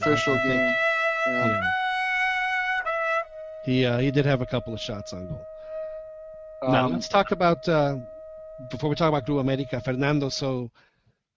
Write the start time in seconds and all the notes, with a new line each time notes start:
0.01 E5
1.61 F#5
2.85 E5
3.22 D#5